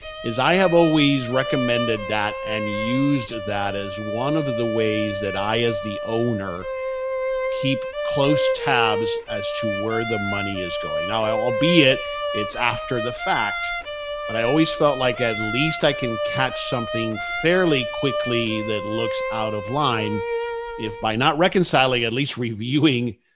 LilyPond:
\new Staff \with { instrumentName = "violin" } { \time 4/4 \tempo 4 = 91 dis''2 d''4 c''4~ | c''4 d''2.~ | d''2 c''2 | d''8 c''8 ais'4 d''4 f''4 |
d''4 c''4 d''4 dis''4 | f''4 d''4. dis''8 f''4 | d''4 dis''4 f''8 dis''8 d''4 | c''2 ais'2 | }